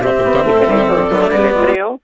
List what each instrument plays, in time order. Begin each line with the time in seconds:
0.00 bassoon C4, cello C4, clarinet G4, flute E5
0.24 bassoon B3
0.44 bassoon A3, clarinet A4
0.67 bassoon G3
0.87 bassoon F3, flute D5
1.09 bassoon F#3, cello B3
1.21 cello A3
1.31 bassoon G3, cello B3, clarinet G4
1.53 bassoon G#3, clarinet F4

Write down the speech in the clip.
lo apuntamos. Si queréis os lo deletreo,